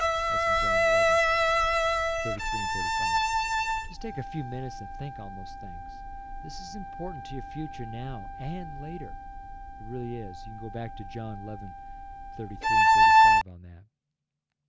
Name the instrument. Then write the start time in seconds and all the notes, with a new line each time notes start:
violin
0.00 E5
2.39 A5
3.93 G5
12.63 A5